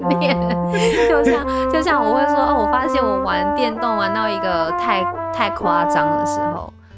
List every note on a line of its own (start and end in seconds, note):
0.00 0.93 F3
0.93 1.40 A#3
1.40 1.87 C4
1.89 2.81 D4
2.81 3.28 C4
3.28 3.75 D4
3.76 4.68 E4
4.68 5.13 F4
5.13 5.60 E4
5.62 6.56 D4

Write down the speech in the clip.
念。就像就像我会说哦，我发现我玩电动玩到一个太太夸张的时候，